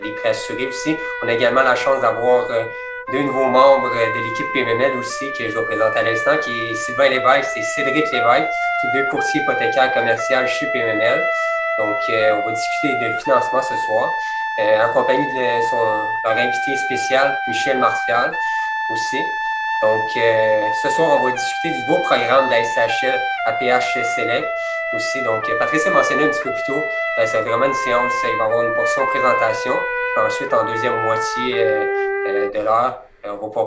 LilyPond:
\new Staff \with { instrumentName = "trumpet" } { \time 4/4 \tempo 4 = 59 b'2. c''4~ | c''4 d''2 e''4 | f''4 g''4 e''2 | f''4 a''2. |
g''2 a''2~ | a''4 g''4 a''8 g''8 f''4 | e''4 d''4 e''4 c''4 | d''8 c''8 b'4 a'4 g'4 | }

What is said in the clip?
des prêts assurés aussi. On a également la chance d'avoir deux nouveaux membres de l'équipe PMML aussi, que je vais présenter à l'instant, qui est Sylvain Lévesque et Cédric Lévesque, tous deux courtiers hypothécaires commerciaux chez PMML. Donc, on va discuter de financement ce soir. Euh, en compagnie de son, leur invité spécial, Michel Martial, aussi. Donc, euh, ce soir, on va discuter du beau programme de la SHL APH Select aussi. Donc, Patrice a mentionné un petit peu plus tôt, euh, c'est vraiment une séance, il va y avoir une portion présentation. ensuite, en deuxième moitié de l'heure, on va pouvoir